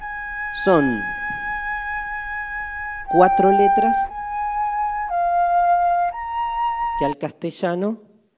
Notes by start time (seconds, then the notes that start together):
0.00 G#5
3.06 G5
4.08 G#5
5.09 F5
6.11 A#5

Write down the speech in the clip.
Son cuatro letras que al castellano